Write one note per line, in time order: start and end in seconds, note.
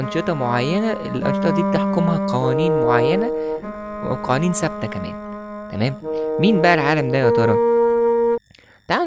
0.00 1.20 G#3
1.20 2.39 G3
2.39 3.59 D#3
3.61 6.01 G#3
6.01 7.20 D#3
7.20 8.38 A#3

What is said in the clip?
أنشطة معينة الأنشطة دي بتحكمها قوانين معينة وقوانين ثابتة كمان تمام؟ مين بقى العالم ده يا ترى؟ تعالوا